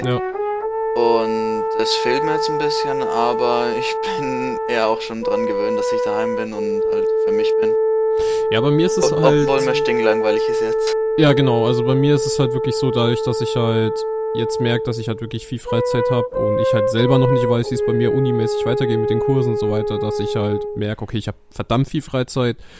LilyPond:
\new Staff \with { instrumentName = "horn" } { \time 4/4 \tempo 4 = 92 fis'8 gis'8 a'2.~ | a'1 | b'2 a'2~ | a'1~ |
a'1~ | a'1 | b'4 c''4 b'4 gis'4~ | gis'1 | }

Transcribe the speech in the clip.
Ja. Und es fehlt mir jetzt ein bisschen, aber ich bin eher auch schon dran gewöhnt, dass ich daheim bin und halt für mich bin. Ja, bei mir ist es Ob, halt. Obwohl mir stinklangweilig ist jetzt. Ja, genau. Also bei mir ist es halt wirklich so, dadurch, dass ich halt jetzt merke, dass ich halt wirklich viel Freizeit habe und ich halt selber noch nicht weiß, wie es bei mir unimäßig weitergeht mit den Kursen und so weiter, dass ich halt merke, okay, ich habe verdammt viel Freizeit